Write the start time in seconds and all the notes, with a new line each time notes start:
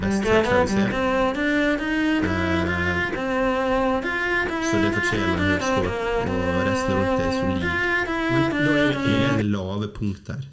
0.01 G3
0.23 A3
0.44 B3
0.67 G3
0.91 C4
1.35 D4
1.78 D#4
2.26 E4
2.66 F4
3.15 C4
4.02 F4
4.49 E4
4.93 F4
5.16 E4
5.38 D4
5.60 C4
5.85 A#3
6.27 C4
7.61 F4
8.06 E4
8.51 D4
8.93 C#4